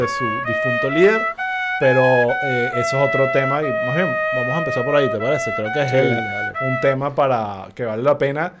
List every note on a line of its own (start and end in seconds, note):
0.00 0.44 C#5
0.44 0.88 D#5
0.88 1.33 E5
1.37 1.81 F#5
1.81 2.26 G#5
2.28 2.72 F#5
2.72 3.61 E5
3.61 5.19 D#5
5.19 5.64 E5
5.64 6.54 F#5
6.54 6.99 E5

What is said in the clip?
de su difunto líder. Pero eh, eso es otro tema y más bien vamos a empezar por ahí, ¿te parece? Creo que es Sí, el- dale, dale. un tema para que vale la pena.